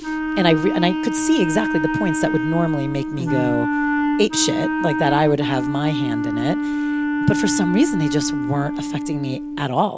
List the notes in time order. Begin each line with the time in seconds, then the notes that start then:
0.00 D#4
3.22 D4
4.28 D#4
5.36 D4